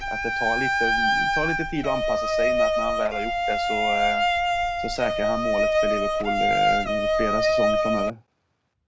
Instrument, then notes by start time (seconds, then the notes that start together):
violin
0.00 G5
1.83 D#5
3.11 F5
4.98 D#5
6.24 F5
6.86 D#5